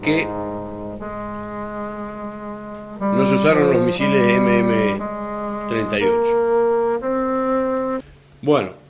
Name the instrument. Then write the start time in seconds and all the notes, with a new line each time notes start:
bassoon
0.01 G#2
1.00 G#3
2.99 G3
3.50 F3
3.98 G3
4.98 G#3
6.00 A#3
7.00 C4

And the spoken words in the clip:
qué no se usaron los misiles MM-38. Bueno,